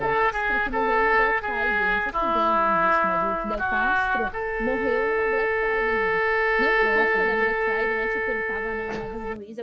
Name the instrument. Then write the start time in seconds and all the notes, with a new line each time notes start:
oboe
0.00 A4
0.33 G#4
0.72 A4
1.42 G#4
2.12 E4
3.58 F#4
4.33 A4